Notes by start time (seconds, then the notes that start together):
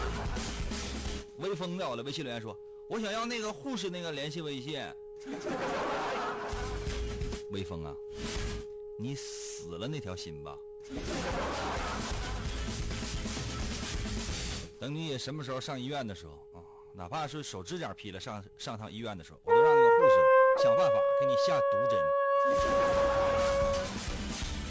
0.01 G#4
19.47 A#4
20.00 C5
20.56 C#5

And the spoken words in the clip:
微风在我的微信留言说：“我想要那个护士那个联系微信。”微风啊！你死了那条心吧！等你什么时候上医院的时候啊，哪怕是手指甲劈了，上上趟医院的时候，我都让那个护士想办法给你下毒针。